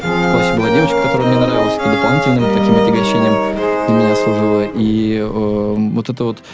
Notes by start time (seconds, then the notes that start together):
0.00 F3 C4 G#4 F5
0.58 A#3 C#4 A#4 G5
0.89 F5
1.19 C4 D#4 D#5
1.47 G#4
1.77 C#4 F5
2.37 G3 A#3 A#4 D#5
2.93 D#4 C#5
3.56 G#3 G#4 C5